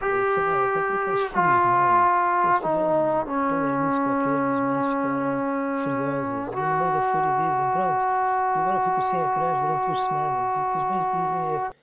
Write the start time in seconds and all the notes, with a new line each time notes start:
0.01 G4
1.34 F4
2.61 D#4
3.25 C#4
6.52 F#4